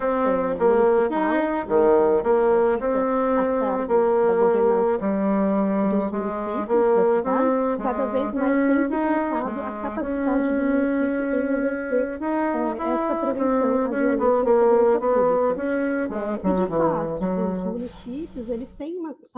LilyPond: \new Staff \with { instrumentName = "bassoon" } { \time 4/4 \tempo 4 = 108 c'4 ais4 dis'4 dis4 | ais4 c'2 ais4~ | ais4 g2 gis4 | ais4 c'4 gis4 cis'4 |
dis'4 gis4 cis'2~ | cis'2 dis'4 e'4 | c'4 cis'8 b8 ais4 b4 | cis'4 gis8 fis8 e4 fis4 | }